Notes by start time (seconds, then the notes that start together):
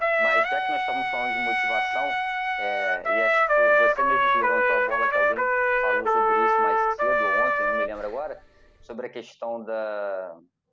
0.00 E5
0.44 F#5
3.04 E5
3.48 D5
3.96 C#5
4.42 B4
4.90 C#5
5.11 D5
5.37 B4
6.05 A4
6.98 D5